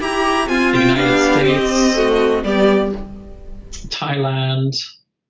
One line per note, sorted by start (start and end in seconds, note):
0.00 0.49 E4
0.00 0.47 G4
0.00 0.48 G4
0.00 0.48 A#5
0.47 0.96 C4
0.47 0.96 F4
0.47 0.72 G#5
0.74 0.95 G5
0.95 1.45 B3
0.95 1.44 D4
0.95 1.94 G4
0.95 1.44 F5
1.44 1.93 C4
1.44 2.43 C4
1.44 2.43 D#5
1.94 2.43 A3
1.94 2.44 F#4
2.43 2.92 G3
2.43 2.92 B3
2.43 2.94 G4
2.43 2.92 D5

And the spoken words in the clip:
the United States, Thailand.